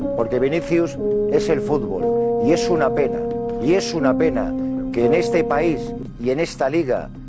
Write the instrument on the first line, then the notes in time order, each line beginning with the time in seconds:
tuba
0.00 C#4
0.97 G#3
1.99 A#3
3.99 C4
5.00 A#3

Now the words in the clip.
Porque Vinicius es el fútbol. Y es una pena. Y es una pena que en este país y en esta liga